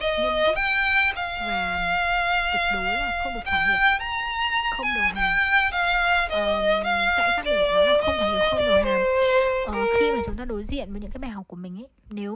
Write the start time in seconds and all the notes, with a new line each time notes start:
0.00 D#5
0.55 G5
1.15 F5
3.45 G5
3.99 A#5
4.83 G#5
5.15 G5
5.71 F5
6.29 D#5
6.84 F5
7.45 D5
8.01 D#5
8.58 D5
8.83 C5
9.72 A#4